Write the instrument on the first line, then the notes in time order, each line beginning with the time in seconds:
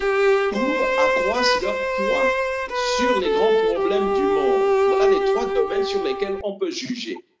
violin
0.00 G4
0.54 C5
1.33 B4
1.61 C5
2.69 B4
3.23 A4
3.75 G4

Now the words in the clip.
ou accroissent leur poids sur les grands problèmes du monde. Voilà les trois domaines sur lesquels on peut juger.